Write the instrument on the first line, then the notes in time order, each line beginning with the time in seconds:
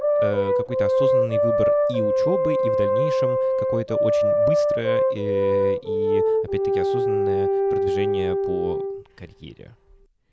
horn
0.00 D5
0.32 B4
0.68 C5
1.29 D5
1.93 C5
3.88 D5
4.83 C5
5.16 B4
5.84 A4
6.47 G4